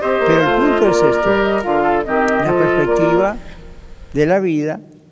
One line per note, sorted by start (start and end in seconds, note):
0.00 0.19 C4
0.00 0.41 G4
0.00 0.82 C5
0.00 0.40 D#5
0.19 0.39 A#3
0.40 0.84 A3
0.40 1.22 F4
0.40 0.60 F5
0.62 0.82 D#5
0.83 1.24 A#3
0.83 1.82 A#4
0.83 1.42 D5
1.22 1.64 G3
1.22 1.62 G4
1.42 1.62 D#5
1.62 2.05 D3
1.62 2.03 F4
1.62 2.03 F5
1.82 2.03 A4
2.03 2.44 D#3
2.03 2.44 C4
2.03 2.46 G4
2.03 2.85 D#5
2.44 2.84 F3
2.44 3.25 F4
2.44 2.87 A4
2.85 3.26 A#3
2.85 3.30 A#4
2.85 3.27 D5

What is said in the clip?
Pero el punto es este. La perspectiva de la vida